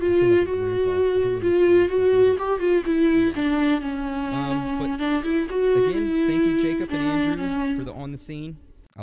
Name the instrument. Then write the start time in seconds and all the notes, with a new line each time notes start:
viola
0.00 F4
0.45 F#4
1.42 F4
1.88 F#4
2.38 G4
2.59 F4
2.85 E4
3.35 D4
3.80 C#4
4.98 D4
5.23 E4
5.49 F#4
5.92 E4
6.89 D4
7.37 C#4